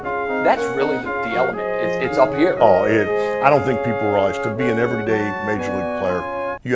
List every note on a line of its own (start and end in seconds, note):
0.00 0.28 C#4
0.00 0.28 F4
0.00 0.50 G#4
0.00 0.53 F5
0.28 0.53 C4
0.28 0.53 D#4
0.52 0.79 A#3
0.52 0.78 C#4
0.52 1.03 A#4
0.52 1.05 F#5
0.78 1.04 C4
0.78 1.03 D#4
1.03 1.30 C#4
1.03 1.29 F4
1.03 1.28 G#4
1.03 1.55 F5
1.29 1.80 F#3
1.29 1.52 F#4
1.29 1.54 A#4
1.52 2.53 G#4
1.52 2.04 C5
1.52 2.03 D#5
1.80 2.06 F3
2.03 2.30 D#3
2.03 3.05 C#5
2.03 2.28 F5
2.30 2.55 C#3
2.30 2.56 F#5
2.56 3.03 F#3
2.56 3.06 A#4
2.56 3.55 D#5
3.03 3.53 G#3
3.03 4.56 G#4
3.03 3.55 C5
3.55 4.55 C#4
3.55 5.56 C#5
3.55 4.56 F5
4.55 4.80 A3
4.55 5.06 C#4
4.55 5.07 F#5
4.82 5.05 G#3
5.05 5.55 F#3
5.05 6.07 F#4
5.05 5.57 A5
5.56 6.05 B3
5.56 6.08 D5
5.56 6.58 G#5
6.05 6.56 C#4
6.05 6.58 F4
6.05 6.58 C#5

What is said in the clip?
it out. That's really the, the element. It's, it's up here. Oh, it, I don't think people realize to be an everyday major league player, you